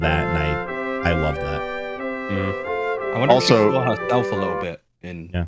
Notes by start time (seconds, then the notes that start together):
0.00 F3 A4 C5 F5
0.65 C4 G4 E5
1.00 F5
1.32 B3 D5 G5
1.97 C4 C5 E5
2.32 B3
2.64 A3 F4 F5
2.97 G3 G4 E5
3.33 F3 A4 D5
3.98 G3 G4 B4
4.35 F4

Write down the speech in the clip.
that and i i loved that Mm. I wonder Also- if she saw herself a little bit in Yeah.